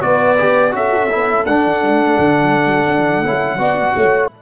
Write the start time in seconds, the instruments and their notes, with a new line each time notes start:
0.00 tuba B3, trombone F#4, horn B4, trumpet D5
0.38 trombone G4
0.71 tuba C#4, trombone F#4, horn A4, trumpet E5
1.09 trombone E4
1.45 tuba D4, trombone D4, trumpet F#5
2.18 tuba D3
2.86 tuba D4
3.24 tuba C#4, trombone E4
3.58 tuba B3, trombone F#4, horn D5
3.95 tuba A3, horn C#5